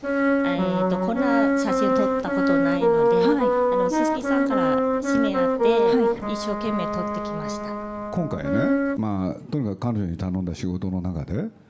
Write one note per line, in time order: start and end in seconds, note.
0.02 0.57 C#4
0.57 1.13 F#3
1.13 1.66 C#4
1.66 2.22 C4
2.26 2.79 C#4
2.79 3.35 A#3
3.37 3.90 B3
3.90 4.18 D#4
4.22 4.49 C#4
4.49 5.02 C4
5.02 5.30 C#4
5.33 5.58 C4
5.58 6.14 A#3
6.21 8.41 G#3
8.41 8.97 C#4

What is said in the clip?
えー、とこんな写真撮ったことないので、はいあの鈴木さんから指名あって、はい一生懸命撮ってきました。今回ね、まあ、とにかく彼女に頼んだ仕事の中で